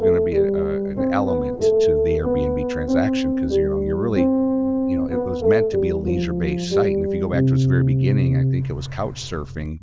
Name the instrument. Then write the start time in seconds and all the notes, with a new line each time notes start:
tuba
0.00 A3
0.32 G3
0.96 C4
1.25 B3
1.59 A3
2.24 B3
2.88 C4
3.49 G3
4.15 C4
5.11 B3
5.41 A3
5.72 G3
6.06 F3
6.70 G3
7.32 C3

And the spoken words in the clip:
going to be a, a, an element to the airbnb transaction because you know you're really you know, it was meant to be a leisure based site. And if you go back to its very beginning, I think it was couch surfing